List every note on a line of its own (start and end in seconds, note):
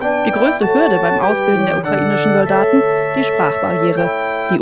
0.00 0.62 B3
0.00 0.32 D4
0.00 0.62 D5
0.00 0.61 G5
0.32 0.59 E4
0.59 1.22 A3
0.59 1.21 F#4
0.59 1.24 C#5
0.59 1.21 A5
1.21 1.52 G3
1.21 1.82 G4
1.21 1.54 B4
1.21 1.82 G5
1.52 1.82 E3
1.52 1.83 C#5
1.82 2.44 D3
1.82 3.98 A4
1.82 2.44 D5
1.82 2.44 F#5
2.45 4.59 A3
2.45 4.59 C#5
2.45 3.96 E5
3.96 4.59 E4
3.96 4.57 G5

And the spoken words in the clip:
Die größte Hürde beim Ausbilden der ukrainischen Soldaten die Sprachbarriere. Die